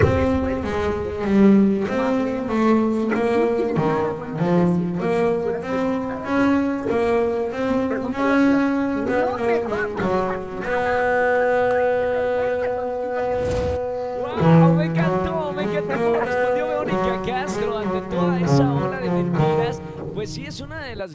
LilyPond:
\new Staff \with { instrumentName = "double bass" } { \time 4/4 \tempo 4 = 96 c'4 gis4 g4 c'4 | a4 ais4 dis4 f4 | ais4 c'4 cis'4 ais4 | c'4 cis'4. b8 ais8 gis8 |
fis4 b2.~ | b2. e4 | fis4 gis8 ais8 b4 fis4 | gis8 fis8 f8 cis8 fis8 f8 dis4 | }